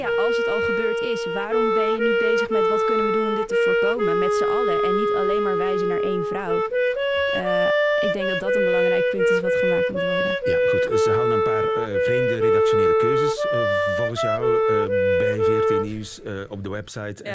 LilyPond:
\new Staff \with { instrumentName = "clarinet" } { \time 4/4 \tempo 4 = 121 ais'2. a'4 | ais'4 a'2 ais'4 | gis'1~ | gis'4 a'8 b'8 cis''4 d''4~ |
d''8 cis''8 b'4. ais'8 b'4 | cis''4 b'4 a'2 | b'4 a'2 d''4~ | d''8 e''8 a'4 b'4 a'4 | }